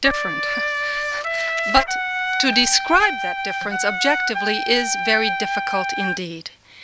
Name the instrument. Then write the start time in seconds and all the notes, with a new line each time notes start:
trumpet
0.03 D5
1.23 E5
1.87 F#5
2.45 G5
3.70 F#5
4.34 G5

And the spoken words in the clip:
different. but to describe that difference objectively is very difficult indeed.